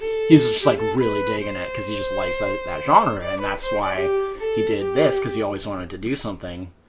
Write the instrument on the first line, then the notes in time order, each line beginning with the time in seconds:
violin
0.00 A4
0.61 G4
0.77 A4
0.99 B4
1.39 C5
3.21 D5
3.38 B4
3.62 C5
3.83 D5
3.96 G4
4.39 A4
4.79 G4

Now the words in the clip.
he's just like really digging it because he just likes that, that genre and that's why he did this because he always wanted to do something